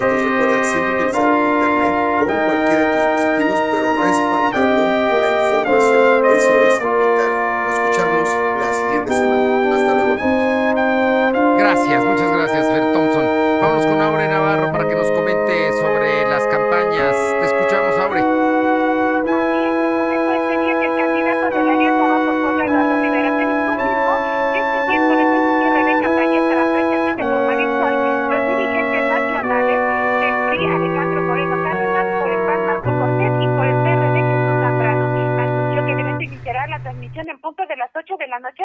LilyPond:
<<
  \new Staff \with { instrumentName = "trumpet" } { \time 4/4 \tempo 4 = 53 dis''4 f''4 g''4 ais''4 | g''4 f''8 dis''8 d''2 | g''4 gis''8 g''8 f''4 g''4~ | g''4 dis''2 e''4 |
fis''4 gis''2 fis''4 | gis''4 a''2 gis''4 | fis''4 e''4 d''4 cis''4~ | cis''4 b'2. | }
  \new Staff \with { instrumentName = "horn" } { \time 4/4 c''4 ais'2. | dis''4 c''4 ais'2 | g'4 c''4. ais'4.~ | ais'4 c''2 cis''4 |
b'1~ | b'4 cis''4 b'2 | cis''2 b'2 | ais'4 fis'2. | }
  \new Staff \with { instrumentName = "trombone" } { \time 4/4 g'4 f'4 dis'4. f'8 | g'4 c'4 f'2 | dis'8 d'8 dis'4 f'4 dis'4~ | dis'2 gis'2 |
fis'4 e'2 fis'4 | e'2 fis'4 e'4 | cis'2 fis'4 g'4 | fis'8 e'8 d'2. | }
  \new Staff \with { instrumentName = "tuba" } { \time 4/4 c'4 d'4 dis'4. d'8 | c'8 ais8 a4 ais2 | b4 c'4 d'4 dis'4 | dis4 gis2 cis'4 |
dis'4 e'2 dis'4 | d'4 cis'4 dis'4 e'4 | ais2 b4 e4 | fis4 b,2. | }
>>